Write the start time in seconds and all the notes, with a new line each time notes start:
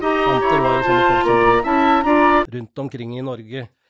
0.00 D#4 G4 D#5 A#5
0.40 E4 C#5
0.63 C5
0.82 F4 A5
1.23 A#3 D5 A#5
1.62 C#4 E4 E5 A5
2.01 D4 F4 D5 A#5